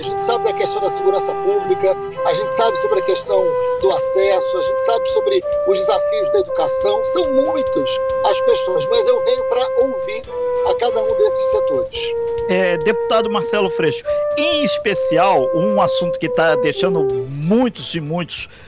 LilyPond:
\new Staff \with { instrumentName = "horn" } { \time 4/4 \tempo 4 = 111 g'1 | c''2 b'4 c''4~ | c''2 d''2 | c''1~ |
c''2. b'4 | c''2 ais'2~ | ais'2 d''4. c''8~ | c''2 b'4 g'4 | }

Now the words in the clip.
A gente sabe da questão da segurança pública, a gente sabe sobre a questão do acesso, a gente sabe sobre os desafios da educação. São muitas as questões, mas eu venho para ouvir a cada um desses setores. É, deputado Marcelo Freixo, em especial, um assunto que está deixando muitos e muitos